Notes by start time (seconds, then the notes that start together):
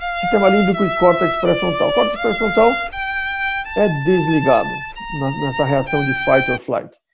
0.00 F5
0.73 E5
1.44 D5
2.15 F5
2.92 G5
3.64 A5
4.95 A#5
5.86 G5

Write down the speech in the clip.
Sistema límbico e córtex pré-frontal. Córtex pré-frontal é desligado nessa reação de fight or flight.